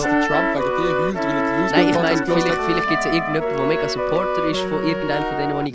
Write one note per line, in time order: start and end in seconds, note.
0.00 0.27 D4
0.00 0.28 D4
0.00 0.58 A4
0.00 0.28 F#5
0.28 0.55 C#4
0.28 0.57 E4
0.28 0.55 E5
0.55 1.12 B3
0.55 1.13 F#4
0.55 1.14 B4
0.55 1.12 D5
1.13 1.69 C#4
1.13 1.69 E4
1.13 2.27 A4
1.13 1.69 E5
1.69 1.96 D4
1.69 1.98 D4
1.69 2.83 F#5
1.96 2.26 C#4
1.96 2.25 E4
2.26 2.54 B3
2.26 2.82 F#4
2.26 3.40 D5
2.56 2.84 A3
2.84 3.37 G#3
2.84 3.40 B3
2.84 3.97 E5
3.37 3.94 A#3
3.37 5.67 F#4
3.37 3.96 C#5
3.94 4.50 B3
3.94 4.53 B4
3.94 4.52 D5
4.50 5.07 F#3
4.50 5.66 A#4
4.50 5.09 C#5
5.07 5.64 D#4
5.07 5.67 F#5